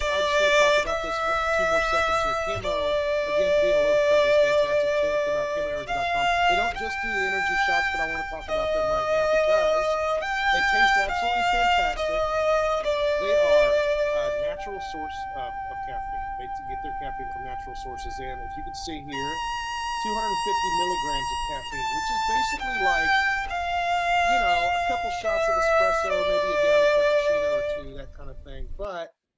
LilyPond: \new Staff \with { instrumentName = "violin" } { \time 4/4 \tempo 4 = 69 d''4 e''2 d''4~ | d''2~ d''8. f''4 g''16~ | g''4.~ g''16 dis''2 g''16~ | g''8. f''4 dis''4 d''4~ d''16~ |
d''8. g''2.~ g''16~ | g''2 ais''2~ | ais''4 a''4 g''4 f''4~ | f''4 e''4 d''2 | }